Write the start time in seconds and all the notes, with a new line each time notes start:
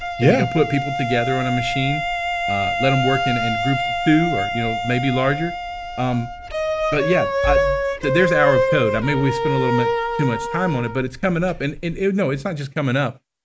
0.00 F5
6.50 D#5
6.98 C#5
8.01 C5
9.01 A#4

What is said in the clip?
If You yeah, can put people together on a machine, uh, let them work in, in groups of two or, you know, maybe larger. Um, but yeah, I, th- there's hour of code. I maybe we spent a little bit too much time on it, but it's coming up. And, and it, no, it's not just coming up.